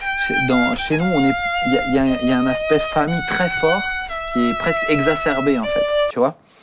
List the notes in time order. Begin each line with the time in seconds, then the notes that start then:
0.00 G5
0.49 F5
0.77 G5
0.91 G#5
0.99 F5
2.06 D#5
3.07 F#5
4.08 E5
5.63 D5